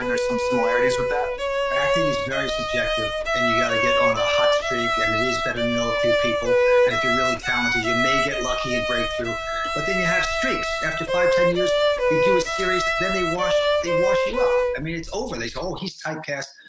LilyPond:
\new Staff \with { instrumentName = "violin" } { \time 4/4 \tempo 4 = 130 b'2. cis''4~ | cis''4 dis''2 e''4 | cis''4 d''4 e''2 | d''2 b'4 e''4 |
fis''4 e''4 dis''2 | e''1 | c''4 d''4 b'4 e''4~ | e''4 d''4 c''4 b'4 | }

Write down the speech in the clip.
And there's some similarities with that. Acting is very subjective, and you got to get on a hot streak. And it is better to know a few people. And if you're really talented, you may get lucky and break through. But then you have streaks. After five, ten years, you do a series, then they wash they wash you up. I mean, it's over. They say, "Oh, he's typecast."